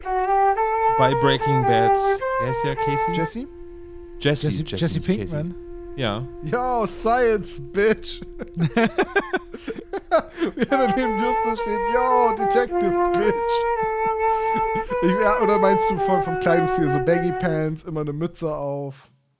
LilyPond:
\new Staff \with { instrumentName = "flute" } { \time 4/4 \tempo 4 = 109 fis'8 g'8 a'4 ais'8 a'8 g'4 | c''8 ais'8 a'4 f'2~ | f'1~ | f'1~ |
f'2.~ f'8 g'8 | a'4 ais'4 a'8 g'8 f'4 | ais'4 a'2 b'4 | a'4 g'8 fis'2~ fis'8 | }